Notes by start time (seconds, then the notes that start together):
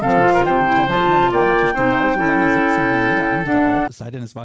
0.00 F3 C4 A4 F5
0.20 F4
0.33 A#4
0.45 C3 C5 G5
0.65 E4
0.87 F3 F4 A5
1.31 A#3 D5 G5
1.73 C4 D#4 C5
2.16 C#4 E4 A4
3.44 D4 F#5